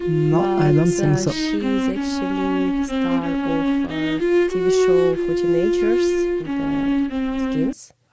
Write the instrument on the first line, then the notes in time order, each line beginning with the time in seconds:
viola
0.00 F4
1.28 D#4
1.61 C4
1.94 C#4
2.88 C4
3.22 C#4
3.89 D#4
4.19 F4
4.49 F#4
5.14 F4
6.45 C#4
7.09 C4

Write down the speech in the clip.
no, I But, don't think uh, so. She's actually star of a TV show for teenagers, The Skins.